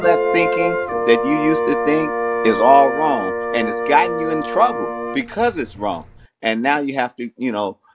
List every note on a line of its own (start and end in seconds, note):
0.00 0.87 A3
0.00 5.22 F4
0.00 0.90 C5
0.00 0.87 F5
0.87 5.24 A#3
0.87 5.26 A#4
0.87 5.22 D5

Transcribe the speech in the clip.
that thinking that you used to think is all wrong and it's gotten you in trouble because it's wrong. And now you have to, you know,